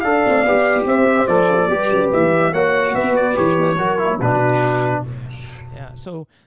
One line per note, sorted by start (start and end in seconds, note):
0.00 0.24 D4
0.00 0.45 A4
0.00 0.86 D5
0.00 0.83 F5
0.27 0.45 C4
0.45 0.85 B3
0.45 1.28 G4
0.85 1.27 C4
0.85 1.70 C5
0.85 1.27 E5
1.27 1.67 F3
1.27 1.69 A4
1.27 2.10 D5
1.67 1.88 G3
1.67 2.53 G4
1.67 2.52 B4
1.91 2.11 F#3
2.12 2.52 E3
2.12 2.53 E5
2.52 2.94 A#3
2.52 3.34 F#4
2.52 2.93 C#5
2.52 2.94 F#5
2.93 3.36 B3
2.93 3.77 B4
2.93 3.15 E5
3.16 3.36 D5
3.34 3.78 E3
3.34 3.76 G4
3.34 4.20 C#5
3.77 4.20 F#3
3.77 3.97 F#4
3.77 4.19 A#4
3.97 4.18 E4
4.19 5.03 B2
4.19 5.05 D4
4.19 5.02 F#4
4.19 5.04 B4